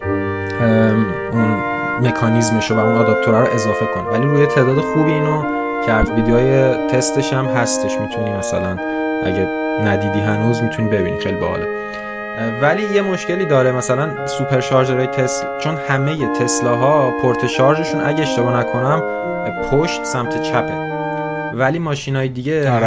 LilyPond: <<
  \new Staff \with { instrumentName = "trumpet" } { \time 4/4 \tempo 4 = 89 d''2 f''4 g''4 | f''4 dis''4 d''4 c''4 | f''4 g''2 gis''4~ | gis''4 g''2. |
dis''1~ | dis''4 f''2. | gis''2 g''2 | f''2 g''2 | }
  \new Staff \with { instrumentName = "horn" } { \time 4/4 ais'1 | c''2 ais'4 a'4 | ais'2. c''4 | d''4 ais'2. |
c''1~ | c''4 cis''2. | ais'2. c''4~ | c''4 ais'2. | }
  \new Staff \with { instrumentName = "trombone" } { \time 4/4 g'2 f'4 dis'4 | c'4 f'2 dis'4 | f'4 dis'2. | f'4 dis'2.~ |
dis'4 gis'2.~ | gis'1 | f'2 dis'2~ | dis'4 d'4 dis'4 d'4 | }
  \new Staff \with { instrumentName = "tuba" } { \time 4/4 g,4 g4 d'4 dis'4 | a2 ais4 c'4 | d'4 dis'4 d'4 c'4 | ais4 dis'2 dis4 |
gis1~ | gis4 cis4 cis'2 | d'2 dis'8 d'8 c'8 ais8 | gis8 f8 ais4 dis2 | }
>>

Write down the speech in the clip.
اون مکانیزمش و اون آداپتور رو اضافه کنه. ولی روی تعداد خوبی اینو کرد. ویدیوهای تستش هم هستش. می‌تونی مثلا اگه ندیدی هنوز می‌تونی ببینی. خیلی باحاله. ولی یه مشکلی داره مثلا سوپر شارژرهای تسلا چون همه تسلا ها پورت شارژشون اگه اشتباه نکنم پشت سمت چپه. ولی ماشین های دیگه آره.